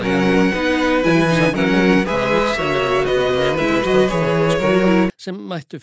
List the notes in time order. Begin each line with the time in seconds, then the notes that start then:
0.00 F#3 C#4 A#4 F#5
0.51 B3 D#4 B4
1.03 E3 E4 G#5
1.29 D#4
1.53 F#3 C#4 A#4 F#5
2.04 G#3 G#4 B4 E5
2.53 A#3 F#4 C#5
3.05 B3 B4 D#5
3.32 A#3
3.57 G#3 E4 E5
3.82 F#3 F#4 D#5
4.08 E3 G#4 C#5
4.57 F#3 F#4 A#4
4.86 E4